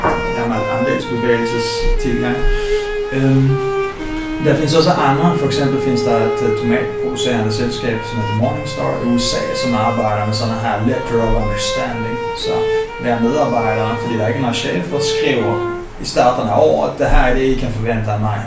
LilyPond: \new Staff \with { instrumentName = "violin" } { \time 4/4 \tempo 4 = 121 ais'4 c''4 ais'2 | gis'2. g'4 | dis'2 gis'2~ | gis'1 |
ais'4 c''2.~ | c''2 ais'4 c''4 | ais'4 a'4 ais'2~ | ais'2 a'4 f'4 | }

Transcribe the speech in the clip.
Gammel andelsbevægelses tilgang. Øhm, der findes også andre, for eksempel findes der et øh, tomatproducerende selskab, som hedder Morningstar i USA, som arbejder med sådan her letter of understanding. Så hver medarbejder, fordi der er ikke noget chef, og skriver i starten af året, det her er det, I kan forvente af mig.